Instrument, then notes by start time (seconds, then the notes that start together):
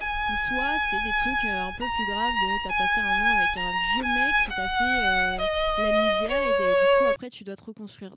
violin
0.00 G#5
1.80 A#5
2.69 G#5
3.56 A#5
4.03 G#5
4.49 F#5
5.38 D#5
6.28 C#5